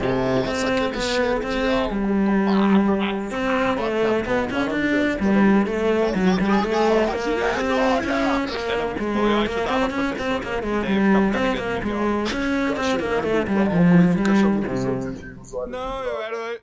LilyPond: \new Staff \with { instrumentName = "cello" } { \time 4/4 \tempo 4 = 127 c4 c'4 b4 c'4 | g2. c'4 | a4 b8 cis'8 d'4 g4 | a4 fis8 g8 a4 ais4 |
c'4 cis'4 ais4 gis4 | ais8 c'8 cis'8 c'8 ais8 gis8 g4 | c'8 ais8 gis4 cis'4 c'8 ais8 | a8 g8 f4 g4 c4 | }